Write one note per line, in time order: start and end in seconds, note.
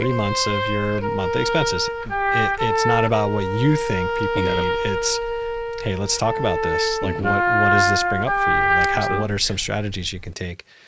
0.00 1.01 C5
1.01 2.05 A#4
2.09 2.58 G4
2.58 3.09 A4
3.11 6.22 A#4
6.22 7.22 A4
7.22 8.25 F4
8.25 9.29 G4